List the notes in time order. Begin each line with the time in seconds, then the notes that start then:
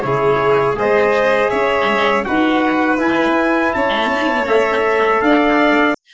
0.00 C#3 E4 G#4 C#5
0.75 G#3 G#4 C5 D#5
1.49 C#4 C#5 E5
2.24 D#4 F#4 B4 F#5
2.97 E4 G#5
3.73 C#4 C#5 A5
4.46 A3 A4 E5
5.21 D4 D5 F5